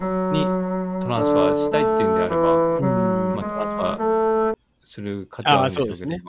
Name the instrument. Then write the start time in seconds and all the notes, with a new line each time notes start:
bassoon
0.00 F#3
1.15 D3
1.70 A3
2.28 E3
2.80 F#3
3.40 G#3
3.97 A3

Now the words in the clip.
にトランスファーしたいっていうんであれば、うんまあ、トランスファーする価値はあそうですね。